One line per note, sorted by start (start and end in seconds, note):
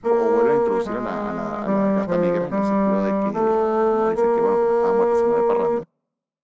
0.03 0.84 A#3
0.84 1.65 G#3
1.65 2.06 G3
2.06 2.48 F3
2.50 3.33 G3
3.33 4.15 A3
4.15 5.81 A#3